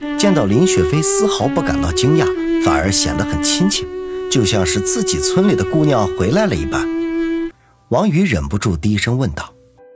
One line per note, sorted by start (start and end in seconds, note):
0.01 0.48 D4
0.49 0.92 F#4
0.92 1.39 G4
1.40 1.87 C#4
1.89 2.35 F#4
2.35 2.82 E4
2.84 3.73 D4
3.73 6.55 F#4
6.56 7.50 E4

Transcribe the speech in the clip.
见到林雪飞丝毫不感到惊讶，反而显得很亲切，就像是自己村里的姑娘回来了一般。王宇忍不住低声问道